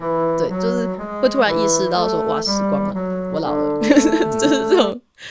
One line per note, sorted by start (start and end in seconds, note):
0.00 0.49 E3
0.49 0.97 F#3
0.97 1.45 G#3
1.45 1.94 E3
1.94 2.44 A3
2.45 2.93 G3
2.93 3.42 F#3
3.42 3.91 D3
3.94 4.92 A3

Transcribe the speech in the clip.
对，就是会突然意识到说，哇，时光啊，我老了，就是这种